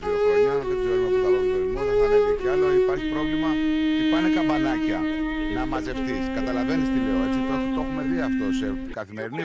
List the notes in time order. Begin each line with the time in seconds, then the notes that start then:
0.02 G#4
0.62 F#4
1.77 G#4
2.39 F#4
2.96 D#4
5.91 C4